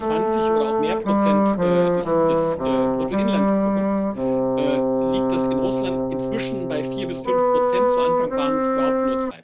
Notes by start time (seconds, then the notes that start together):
0.00 A3
1.05 G3
1.57 F3
2.04 E3
2.57 C3
3.11 G3
4.14 C3
7.24 B3
8.29 C4